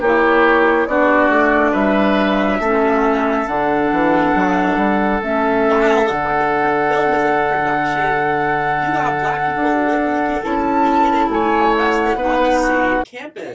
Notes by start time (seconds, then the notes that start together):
0.00 A#3 E4 G4 C#5
0.87 B3 D4 F#4 D5
1.28 A3
1.71 G3 B4 E5
2.59 A3 C#4 A4
3.47 D3 D4 F#5
3.91 E3
4.34 F#3
4.76 G3
5.22 A3 C#4 E5
6.07 D3 D4 F#5
9.55 D4
10.42 C#4 E4 A5
11.28 A3 C#5 G#5
11.78 F#5
12.14 B3 D#4 B4
12.61 F#4